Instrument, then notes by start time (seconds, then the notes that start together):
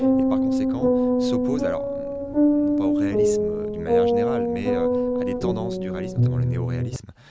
tuba
0.00 C4
0.80 B3
1.57 C#4
2.33 D4
3.11 G#3
3.87 A#3
4.64 B3
5.42 F#3
6.16 B2